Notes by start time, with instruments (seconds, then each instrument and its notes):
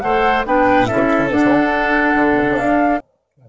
0.00 bassoon A3, clarinet A4, oboe C5, flute F#5
0.45 bassoon B3, clarinet D4, oboe B4, flute G5
0.86 bassoon C#4, clarinet E4, oboe A4, flute E5
1.30 clarinet D4, bassoon D4, flute F#5
2.14 bassoon D3
2.56 bassoon D4, flute F5